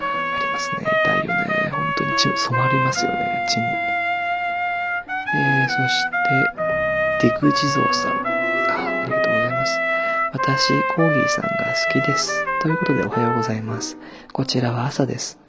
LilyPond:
\new Staff \with { instrumentName = "trumpet" } { \time 4/4 \tempo 4 = 142 cis''2 dis''4 f''8 dis''8 | cis''2 c''4 f''4~ | f''1 | fis''8 gis''4 fis''4 f''4 dis''8~ |
dis''4. cis''2 e''8~ | e''8. fis''16 e''8 dis''4 e''4.~ | e''8 c''4. d''4 e''4~ | e''4 d''8 c''8 b'4 a'4 | }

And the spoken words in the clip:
ありますね。痛いよね。本当に血、染まりますよね、血に。えー、そして、ディグ地蔵さん。あ、ありがとうございます。私、コーギーさんが好きです。ということでおはようございます。こちらは朝です。